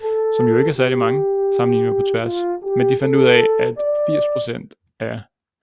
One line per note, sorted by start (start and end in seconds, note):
0.00 0.75 A4
0.76 2.23 G4
2.23 2.60 F4
2.61 2.99 G4
2.99 3.74 A4
3.76 4.50 D5